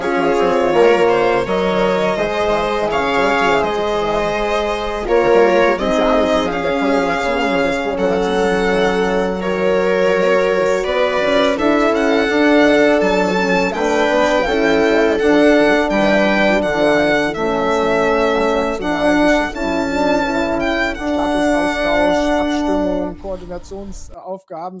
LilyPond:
<<
  \new Staff \with { instrumentName = "violin" } { \time 4/4 \tempo 4 = 83 cis''2 dis''2 | f''4 dis''2 cis''4 | dis''4 f''2 fis''4~ | fis''4 cis''2 d''4 |
e''8 fis''4. a''4 g''4~ | g''4 fis''4 g''4 fis''4 | e''2 fis''4 a''4~ | a''8 g''8 fis''2. | }
  \new Staff \with { instrumentName = "viola" } { \time 4/4 gis'4 ais'8 c''8 cis''4 c''4 | cis''4 c''2 ais'4 | gis'2. a'4~ | a'4 ais'2 b'4 |
a'2. b'4 | a'2 b'4 a'4~ | a'1~ | a'1 | }
  \new Staff \with { instrumentName = "horn" } { \time 4/4 f'2 ais'4 gis'4~ | gis'2. f'4 | dis'4 cis'2.~ | cis'4 fis'2. |
e'4 d'4. cis'8 d'4 | e'4 d'2. | cis'2 d'4 e'8 d'8 | e'4 d'2. | }
  \new Staff \with { instrumentName = "bassoon" } { \time 4/4 cis'8 c'8 ais4 fis4 gis4 | cis4 gis2 ais4 | c'4 cis'4 cis4 fis4~ | fis2. b8 cis'8 |
d'8 cis'8 d'4 fis4 a8 b8 | cis'4 d'4 g4 d4 | a2 d'4 cis'4~ | cis'4 d'2. | }
>>